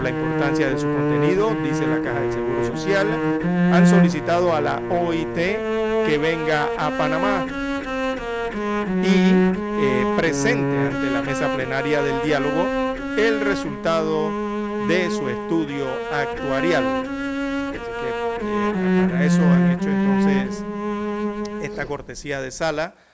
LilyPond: \new Staff \with { instrumentName = "cello" } { \time 4/4 \tempo 4 = 88 dis4 d4 dis4 ais,4 | dis4 f4 ais,2 | a4 ais4 c'4 cis'8 c'8 | ais8 gis8 fis4 gis4 cis4 |
cis'8 c'8 ais4 c'4 cis'4 | gis2. ais4 | c'4 cis'4 ais4 gis8 fis8 | f4 g4 gis2 | }